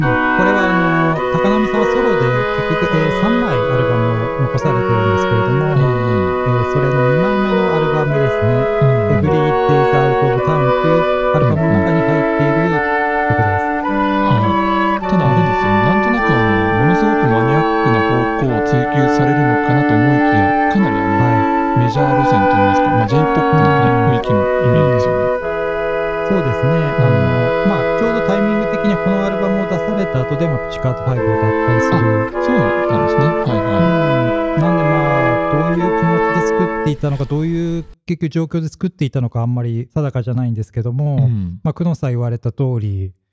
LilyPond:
<<
  \new Staff \with { instrumentName = "flute" } { \time 4/4 \tempo 4 = 52 b'8 cis''8 dis''2 cis''4~ | cis''4 dis''2 e''4 | fis''4 d''4 e''4 fis''4 | b''4 a''4 g''2 |
fis''4. g''8 a''4 g''4 | fis''4 dis''4 e''2~ | e''2. c''4 | d''4 e''4 d''4 cis''4 | }
  \new Staff \with { instrumentName = "oboe" } { \time 4/4 fis'4 b'2. | ais'4 b'2. | cis''4 b'4 a'2 | b'8 cis''8 d''2 cis''4 |
a'2. b'4 | cis''4 b'2.~ | b'2. a'4 | gis'8 a'8 b'4 gis'4 a'4 | }
  \new Staff \with { instrumentName = "clarinet" } { \time 4/4 dis'8 e'8 fis'4 gis'2 | fis'2. gis'4 | fis'2 e'4 d'4~ | d'8 e'8 fis'4 e'8 d'8 e'4 |
d'2 e'4 d'4 | cis'4 fis'4 gis'2~ | gis'2. e'4 | f'4 e'2. | }
  \new Staff \with { instrumentName = "bassoon" } { \time 4/4 b,4 b8 ais8 gis8 fis8 e4 | fis4 b,4 b8 ais8 gis4 | ais4 b4 cis'4 d'4 | g4 fis8 g8 a2 |
d4 d'4 cis'4 b4 | ais4 b4 e2~ | e2. a8 c'8 | b8 a8 gis4 e4 a4 | }
>>